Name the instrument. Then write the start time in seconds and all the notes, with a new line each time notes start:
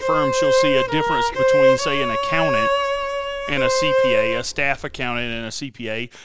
violin
0.00 C5
0.88 A#4
1.34 C5
1.78 C#5
3.55 C5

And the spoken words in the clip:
firms, you'll see a difference between, say, an accountant and a CPA, a staff accountant and a CPA.